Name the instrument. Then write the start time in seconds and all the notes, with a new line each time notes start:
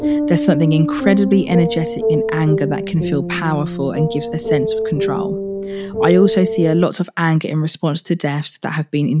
tuba
0.00 D4
0.99 C4
1.51 A#3
1.99 A3
2.45 G3
2.99 F3
3.93 A#3
4.44 A3
4.94 G3
5.93 A3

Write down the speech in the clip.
There's something incredibly energetic in anger that can feel powerful and gives a sense of control. I also see a lot of anger in response to deaths that have been in